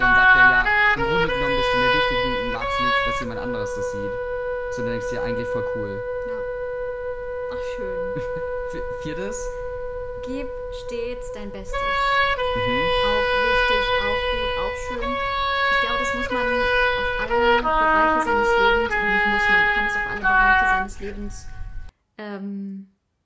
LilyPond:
\new Staff \with { instrumentName = "oboe" } { \time 4/4 \tempo 4 = 92 fis'4 gis'8 ais'8 b'2 | cis''4 b'2.~ | b'1~ | b'1~ |
b'2 cis''4 b'4~ | b'2. cis''4~ | cis''4 b'4. ais'8 dis'4 | ais'4 gis'2 fis'4 | }